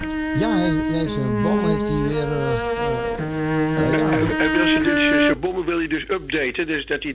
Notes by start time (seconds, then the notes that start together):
0.00 D#4
1.05 G#3
2.11 A#3
3.19 D#3
4.29 D#4
4.84 D4